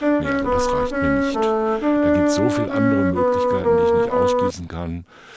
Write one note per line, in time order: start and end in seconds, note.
0.00 0.23 D4
0.23 0.44 C#4
0.44 0.89 B3
0.90 1.33 C#4
1.33 1.78 A3
1.80 2.68 D4
2.68 3.13 C#4
3.14 3.59 B3
3.63 4.08 A#3
4.08 4.50 B3